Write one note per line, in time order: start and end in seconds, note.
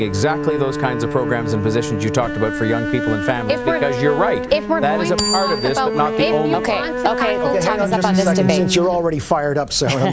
0.00 2.22 D3
2.25 3.35 D4
3.35 4.46 B3
4.51 5.61 G#3
5.61 6.69 A3
6.69 7.80 B3
7.80 8.91 F#3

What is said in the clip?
exactly those kinds of programs and positions you talked about for young people and families. Because you're right, if we're that is a part of this, but not the only. Okay, okay, Okay, time hang on is up on a this second. debate. Since you're already fired up, Sarah, I'm